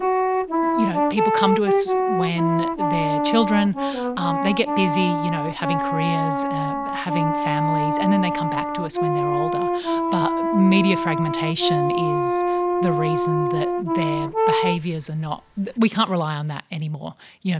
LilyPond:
\new Staff \with { instrumentName = "saxophone" } { \time 4/4 \tempo 4 = 130 fis'4 e'4 d'8 a'4 g'8 | fis'4 e'4 d'2 | cis'8 b8 cis'4 d'2 | cis'2.~ cis'16 d'8.~ |
d'2.~ d'16 f'8.~ | f'4~ f'16 e'2~ e'8.~ | e'4 f'2.~ | f'2 e'4 a'4 | }